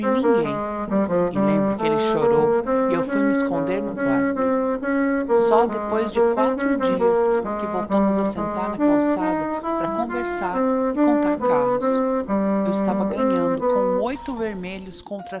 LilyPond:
\new Staff \with { instrumentName = "bassoon" } { \time 4/4 \tempo 4 = 137 c'8 ais8 gis4 g8 f8 g4 | a4 ais4 c'4 cis'4 | cis4 cis'4 c'4 cis'4 | ais4 gis4 ais8 c'8 cis'8 c'8 |
ais4 gis4 g4 gis4 | d'4 dis'4 e'4 f'4 | c'4 d'4 b4 c'4 | g2 c'4 b4 | }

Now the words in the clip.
em ninguém. E lembro que ele chorou e eu fui me esconder no quarto. Só depois de quatro dias que voltamos a sentar na calçada para conversar e contar carros. Eu estava ganhando com oito vermelhos contra